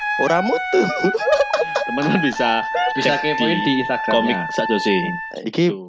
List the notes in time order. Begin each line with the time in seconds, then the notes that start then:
0.00 G#5
0.27 F#5
1.17 G#5
2.34 A5